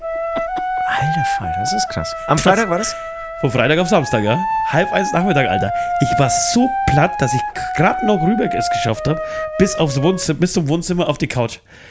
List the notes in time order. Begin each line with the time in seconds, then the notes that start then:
0.00 E5
0.47 F#5
0.93 G5
1.41 F#5
1.86 E5
3.77 F#5
3.99 G#5
4.24 A5
4.70 G#5
5.18 F#5
5.63 F5
6.58 G5
7.04 G#5
7.53 F#5
8.43 F5
8.93 D#5
9.83 C#5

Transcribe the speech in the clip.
Alter Fall, das ist krass. Am Freitag war das? Von Freitag auf Samstag, ja. Halb eins Nachmittag, Alter. Ich war so platt, dass ich gerade noch rüber es geschafft habe, bis, aufs Wohnzimmer, bis zum Wohnzimmer auf die Couch.